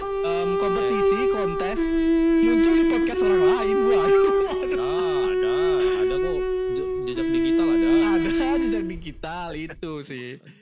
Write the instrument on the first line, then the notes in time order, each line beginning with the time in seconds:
viola
0.00 G4
1.75 E4
3.12 F#4
3.57 G4
4.48 F#4
7.15 E4